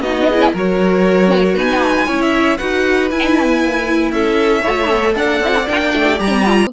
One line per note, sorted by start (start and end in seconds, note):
0.00 0.51 B3
0.00 0.28 D#4
0.00 0.27 F#4
0.00 0.53 D#5
0.28 0.55 E4
0.28 0.52 G#4
0.52 1.56 F#3
0.52 2.07 F#4
0.52 1.55 A#4
0.52 1.58 C#5
1.55 2.07 D#4
1.55 2.06 B4
1.55 2.21 G#5
2.06 2.58 C#4
2.06 2.58 E4
2.06 2.57 C#5
2.21 2.57 E5
2.57 3.10 D#4
2.57 3.10 F#4
2.57 4.11 B4
2.57 3.08 F#5
3.10 4.12 E4
3.10 4.63 E4
3.10 4.11 G#5
4.11 4.63 C#4
4.11 4.61 A4
4.11 5.14 E5
4.61 5.15 A3
4.61 5.65 A4
4.61 5.12 C#5
5.15 5.40 D4
5.15 6.67 D5
5.15 5.67 F#5
5.40 5.66 C4
5.66 5.94 A#3
5.66 6.16 D4
5.66 6.19 G5
5.94 6.19 A3
6.16 6.67 G3
6.16 6.41 G4
6.16 6.67 A#5
6.45 6.67 F4